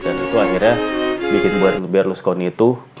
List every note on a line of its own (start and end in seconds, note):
0.00 0.59 A#3
0.00 0.60 C#4
0.00 0.31 F#4
0.00 0.59 C#5
0.31 0.61 F4
0.59 1.17 C4
0.59 1.21 D#4
0.59 0.90 G#4
0.59 1.18 D#5
0.90 1.17 F#4
1.17 1.47 C#4
1.17 1.47 F4
1.17 1.79 G#4
1.17 1.79 F5
1.48 1.78 C4
1.48 1.78 D#4